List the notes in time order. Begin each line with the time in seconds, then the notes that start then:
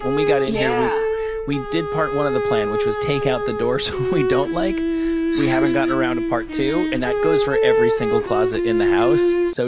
0.00 G#4
0.54 A4
1.52 G#4
3.92 F#4
4.44 E4
6.48 D#4
7.02 G#4
7.51 A4
7.98 G#4
8.26 F#4
8.54 F4